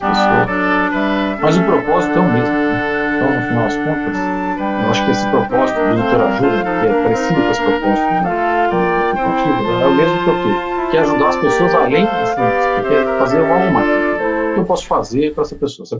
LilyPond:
<<
  \new Staff \with { instrumentName = "flute" } { \time 4/4 \tempo 4 = 131 g'4 d''4 e''2 | fis''1~ | fis''4 a''4 g''2 | dis''4 f''2.~ |
f''4 g''4 f''4 g''4~ | g''4 a''2.~ | a''4 g''4 f''2 | e''2 d''4 c''4 | }
  \new Staff \with { instrumentName = "oboe" } { \time 4/4 d'4 a'4 b'4 a'4~ | a'1~ | a'2 b'2 | g'4 c''8 ais'8 c''8 a'8 ais'4~ |
ais'2 a'4 d''4 | c''1 | d''2 c''4 d''4 | c''8 ais'8 a'2. | }
  \new Staff \with { instrumentName = "clarinet" } { \time 4/4 b4 d'2 cis'4 | d'1~ | d'1 | dis'8 d'8 c'4 f'8 dis'8 d'8 dis'8 |
f'8 d'8 dis'4 f'2 | e'4 f'2.~ | f'4 g'4 a'4 g'4~ | g'2 f'4 e'4 | }
  \new Staff \with { instrumentName = "bassoon" } { \time 4/4 g4 fis4 g4 a4 | d1~ | d4 fis4 g2 | c'8 ais8 a8 g8 a8 f8 ais8 c'8 |
d'8 ais8 dis'4 a4 ais4 | c'4 f2 f'8 e'8 | d'8 c'8 ais4 a4 b4 | c'4 cis'4 d'4 a4 | }
>>